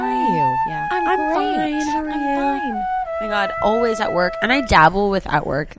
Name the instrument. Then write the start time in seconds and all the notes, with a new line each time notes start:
flute
0.00 A5
0.67 G#5
1.33 F#5
1.71 G#5
1.85 A5
2.06 G#5
2.72 F#5
3.05 E5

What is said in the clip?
are you? yeah I'm, I'm great. fine how are I'm you Fine. Oh my god always at work and i dabble with at work